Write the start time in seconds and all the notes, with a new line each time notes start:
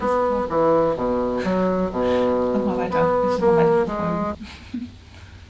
0.00 B3
0.49 E3
0.96 B2
1.43 F#3
1.91 B2
2.90 B3
3.40 A#3
3.86 G#3